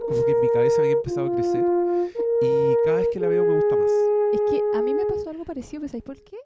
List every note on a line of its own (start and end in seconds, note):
0.00 1.05 A#4
1.06 2.11 F4
2.14 3.17 A#4
3.17 5.28 G#4